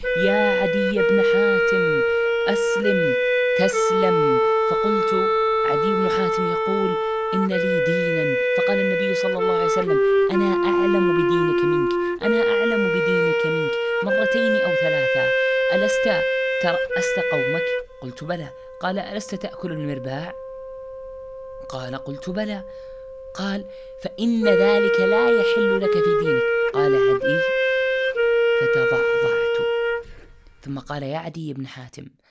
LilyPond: \new Staff \with { instrumentName = "clarinet" } { \time 4/4 \tempo 4 = 64 b'4 ais'2 b'4 | a'1 | b'2 a'8 g'8 f'4~ | f'4 ais'2 c''4~ |
c''2 b'4 c''4~ | c''1~ | c''2 ais'4. gis'8 | ais'8 g'8 c''4 ais'2 | }